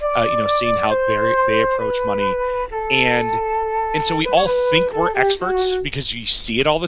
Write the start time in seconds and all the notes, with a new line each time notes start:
0.00 D5
0.89 C5
1.78 B4
2.71 A4
4.24 B4
4.36 C#5
4.45 B4
4.92 A4
5.14 G4
5.40 F#4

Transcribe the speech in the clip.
uh, you know seeing how they they approach money, and and so we all think we're experts because you see it all the